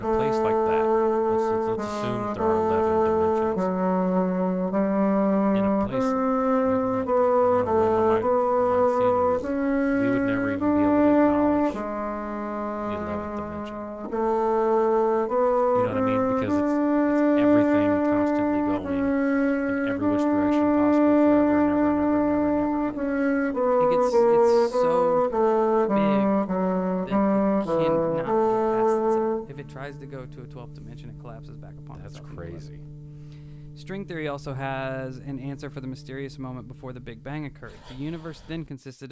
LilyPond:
\new Staff \with { instrumentName = "bassoon" } { \time 4/4 \tempo 4 = 51 a4. gis8 a4 fis4 | g4 c'4 b8 a8 b4 | cis'4 d'4 gis2 | a4 b8 c'8 d'2 |
cis'4 d'2~ d'8 cis'8 | b8 ais8 b8 a8 g8 fis8 g8 e8 | a4 d2.~ | d1 | }